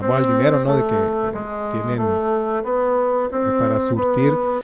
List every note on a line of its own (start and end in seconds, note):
0.01 0.67 C4
0.67 1.32 A3
1.33 1.97 G#3
1.97 2.63 A3
2.63 3.29 B3
3.31 3.95 C4
3.95 4.61 B3